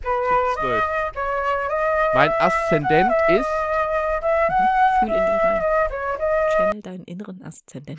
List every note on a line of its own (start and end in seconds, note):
0.04 0.55 B4
0.55 1.11 D#5
1.15 1.69 C#5
1.69 2.24 D#5
2.24 2.80 E5
2.82 3.09 F#5
3.09 3.36 E5
3.36 4.21 D#5
4.21 4.49 E5
4.49 5.05 F#5
5.07 5.60 E5
5.60 5.88 D#5
5.90 6.18 C#5
6.19 6.72 D#5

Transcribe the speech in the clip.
zu 12. Mein Aszendent ist Mhm. Fühl in dich rein. Channel deinen inneren Aszendenten.